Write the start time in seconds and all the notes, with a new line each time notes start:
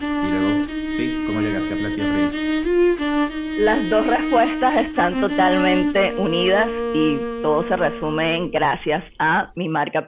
0.00 D4
0.68 D#4
1.98 D4
2.31 D#4
2.64 F4
2.98 D4
3.29 D#4
4.95 D4
5.10 C4
5.29 D4
5.94 A#3